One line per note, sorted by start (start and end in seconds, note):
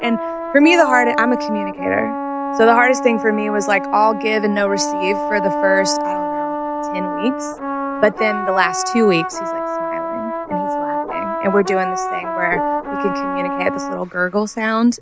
0.00 0.58 E4
0.59 1.75 D4
1.75 4.65 C#4
4.65 7.57 D4
7.57 8.15 C#4
8.17 9.32 F#4
9.32 10.48 E4
10.48 11.07 D4
11.11 11.65 E4
11.65 12.23 F#4
12.23 12.52 E4
12.54 12.83 D4
12.84 14.01 C#4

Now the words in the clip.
And for me, the hardest, I'm a communicator. So the hardest thing for me was like all give and no receive for the first, I don't know, 10 weeks. But then the last two weeks, he's like smiling and he's laughing. And we're doing this thing where we can communicate this little gurgle sound.